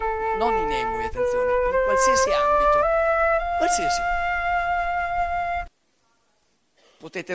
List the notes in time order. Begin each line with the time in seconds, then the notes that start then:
0.00 A4
1.15 B4
1.72 C5
2.26 D5
2.82 E5
3.38 F5